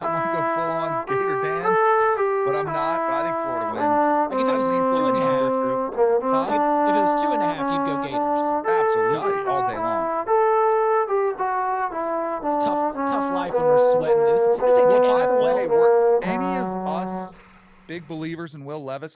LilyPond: \new Staff \with { instrumentName = "trombone" } { \time 4/4 \tempo 4 = 111 e'2 g'4 a'4 | g'4 e'2 d'4 | c'2. ais8 c'8 | d'2 cis'4 d'4 |
a'4 g'8 fis'8 e'4 a'4~ | a'8 g'8 fis'4 e'4 d'4 | cis'4 b4 ais4 b4~ | b4 ais4 fis2 | }